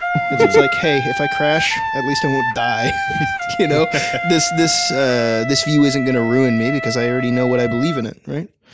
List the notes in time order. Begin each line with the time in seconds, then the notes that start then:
0.00 F5
0.83 G5
1.69 A5
2.55 G5
3.38 F5
5.08 E5